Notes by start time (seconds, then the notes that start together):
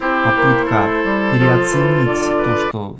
0.00 C4 E4 G4 C5
0.36 A#3
0.65 A3 A4
1.03 G3
1.37 F3 F4
1.69 E3
2.04 D3 D5
2.37 B4